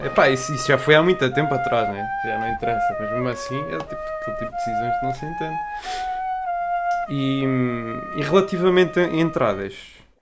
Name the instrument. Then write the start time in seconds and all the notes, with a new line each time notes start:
flute
0.00 D#5
1.30 F5
1.95 G5
2.61 F5
2.91 D#5
3.21 C#5
3.86 D#5
4.51 F5
5.17 G#5
5.83 F#5
6.46 F5
7.05 D#5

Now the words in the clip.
Epá, isso, isso já foi há muito tempo atrás, né? Já não interessa, mas mesmo assim é o tipo, aquele tipo de decisões que não se entende. E, e relativamente a entradas,